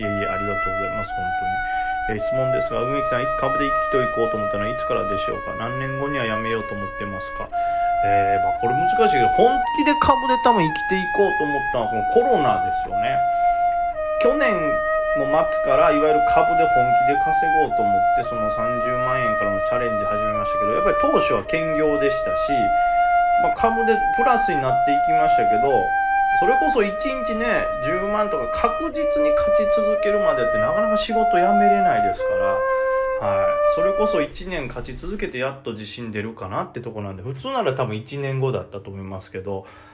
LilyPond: \new Staff \with { instrumentName = "flute" } { \time 4/4 \tempo 4 = 56 e''4 fis''4 e''8 dis''4.~ | dis''4 cis''2 f''4 | fis''4 ais''4 gis''4 fis''4 | f''4 dis''2 f''4 |
g''8 f''8 dis''2 d''4 | dis''4 f''4 g''4 f''4 | g''4 dis''2 d''4 | dis''4 f''4 c''4 d''4 | }